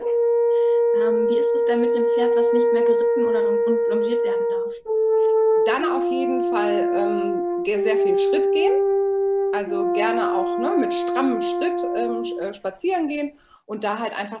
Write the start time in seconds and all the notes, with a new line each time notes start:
0.00 A#4
4.85 A4
5.78 F4
7.73 G4
9.66 F4